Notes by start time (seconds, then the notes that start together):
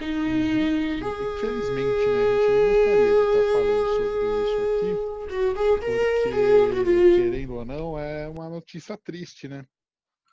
0.00 D#4
1.01 G#4
5.29 F#4
5.55 G#4
5.81 A#4
6.32 G#4
6.72 F#4
6.84 F4